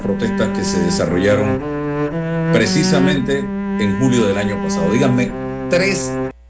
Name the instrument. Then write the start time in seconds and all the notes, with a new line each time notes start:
cello
0.00 G3
1.07 C3
1.59 D3
2.11 E3
2.62 F#3
3.17 G3
5.29 C3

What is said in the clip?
protestas que se desarrollaron precisamente en julio del año pasado? Díganme tres